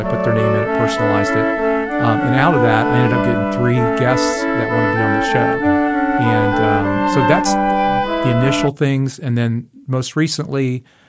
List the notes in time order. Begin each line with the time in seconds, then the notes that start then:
0.00 F#3 A3 A4 D5
0.34 F#4
0.64 A3 C#4 E5
0.95 B3 D4
1.22 C#4 E4
1.56 A3 C#4
1.85 D4 F#5
2.16 C#4
2.50 B3 B4
2.78 A3
3.10 G3 E5
3.74 A3 C#4 A4
4.02 B3 D4
4.35 C#4 E4
4.68 B3 D4
4.94 C#4 E4 G5
5.27 A3 C#4
5.57 D4 F#5
5.91 C#4
6.21 B3 B4
6.50 A3 G5
6.81 G3 C5 A5
7.10 F#3
7.43 G3 B4 G5
8.02 G#3 E4 E5
8.37 D4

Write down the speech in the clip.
I put their name in it, personalized it, um, and out of that, I ended up getting three guests that want to be on the show. And um, so that's the initial things, and then most recently,